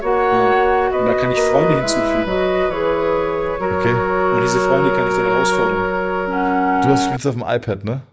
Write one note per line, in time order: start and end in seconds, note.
0.00 0.91 A#3
0.00 1.81 F#4
0.00 0.90 C#5
0.00 0.91 F#5
0.91 1.35 B3
0.91 3.60 B4
0.91 1.80 D#5
1.35 1.79 A#3
1.80 2.25 G#3
1.80 2.26 E4
1.80 2.25 E5
2.25 2.67 F#3
2.25 2.71 F#4
2.25 2.70 D#5
2.67 3.57 E3
2.67 3.58 G#4
2.67 6.28 C#5
3.58 7.17 F#3
3.58 6.26 F#4
3.58 7.17 A#4
6.26 7.15 C#4
6.26 7.17 F#5